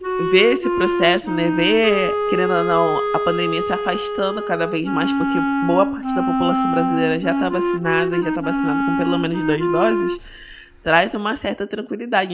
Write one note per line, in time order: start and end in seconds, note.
0.00 0.59 F#4
0.59 1.19 F4
1.23 1.80 D#4
1.80 4.80 G#4
4.82 6.00 C#4
6.00 7.19 C4
7.19 7.48 C#4
7.48 7.78 F4
7.81 8.09 F#4
8.09 8.21 F4
8.21 8.36 D#4
8.39 9.29 C#4
9.29 9.57 D#4
9.57 10.17 F4